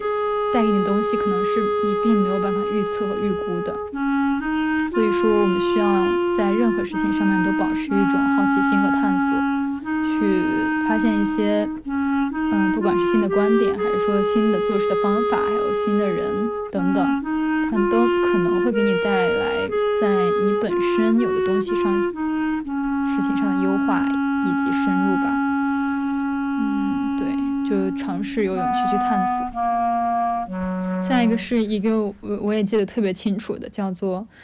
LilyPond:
\new Staff \with { instrumentName = "clarinet" } { \time 4/4 \tempo 4 = 61 gis'1 | cis'8 dis'8 f'2 dis'4 | cis'2 dis'2 | cis'8 dis'8 f'8 g'8 gis'2~ |
gis'4 cis'8 dis'8 f'4 ais'4 | gis'4 f'8 fis'8 f'8 dis'8 cis'4~ | cis'1~ | cis'4 b4 ais4 fis4 | }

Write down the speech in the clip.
带给你的东西可能是你并没有办法预测和预估的，所以说我们需要在任何事情上面都保持一种好奇心和探索，去发现一些，嗯，不管是新的观点，还是说新的做事的方法，还有新的人等等，它都可能会给你带来在你本身有的东西上事情上的优化以及深入吧。嗯，对，就尝试有勇气去探索。下一个是一个我我也记得特别清楚的，叫做：